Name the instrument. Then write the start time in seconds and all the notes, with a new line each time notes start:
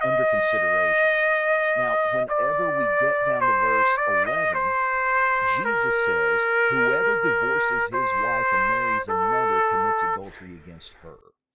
trumpet
0.00 D#5
2.28 D5
3.40 C5
3.96 D5
4.25 D#5
4.54 C5
5.64 A#4
7.92 C5
9.08 A4